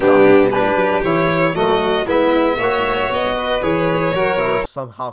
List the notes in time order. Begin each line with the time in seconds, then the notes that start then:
0.00 G3 B3 D4 G4
0.50 D4 G4 B4
0.74 F#3
1.03 E3 E4 C#5
1.53 F#3 A3 F#4 D#5
2.06 G#3 B3 E4 E5
2.57 A#3 F#4 C#5
3.09 B3 D#5
3.37 B4
3.62 E3 G#4 C#5
4.14 F#3 F#4 A#4
4.38 E4